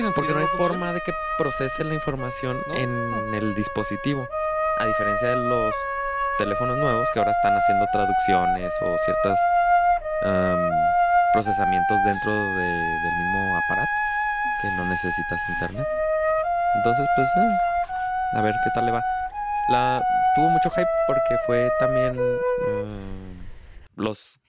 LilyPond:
\new Staff \with { instrumentName = "flute" } { \time 4/4 \tempo 4 = 84 cis''4 dis''2 cis''4~ | cis''2 dis''2 | cis''4 dis''4 f''4 fis''4 | dis''4 f''4 dis''4 f''4 |
g''4 gis''2.~ | gis''2 dis''4 f''4~ | f''4 fis''2 gis''4 | fis''4 e''4 dis''4 b'4 | }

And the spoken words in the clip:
No, Porque no hay forma de que procese la información en el dispositivo. A diferencia de los teléfonos nuevos que ahora están haciendo traducciones o ciertos procesamientos dentro del mismo aparato. Que no necesitas internet. Entonces, pues, eh, a ver qué tal le va. La, tuvo mucho hype porque fue también eh, los